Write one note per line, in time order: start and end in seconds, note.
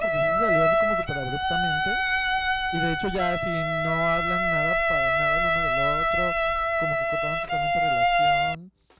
0.00 1.06 E5
1.06 3.18 F#5
3.18 7.47 E5
7.49 8.55 F5